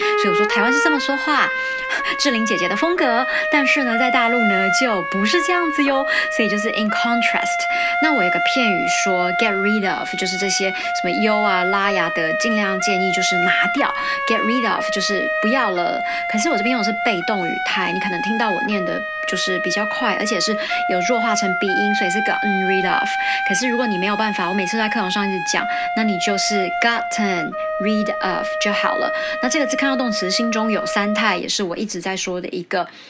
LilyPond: \new Staff \with { instrumentName = "trumpet" } { \time 4/4 \tempo 4 = 61 gis'8 ais'8 c''4 cis''4 dis''4 | f''4 cis''4 dis''4 f''4~ | f''2 fis''4 f''4 | dis''4 f''4 cis''4 dis''4 |
f''4. fis''8 gis''4 dis''4~ | dis''4 f''4 g''2 | gis''2 f''2 | dis''1 | }